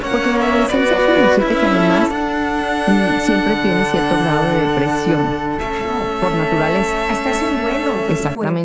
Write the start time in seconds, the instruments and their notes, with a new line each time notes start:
0.00 cello A#3 C#4, flute C#5, violin F#5
0.40 violin E5
0.68 cello B3 F#4, flute B4, violin D5
1.39 cello C#4 E4, violin E5
1.74 flute A4
2.09 cello D4, violin F#5
3.48 cello D3
5.58 cello A3 C#4, violin E5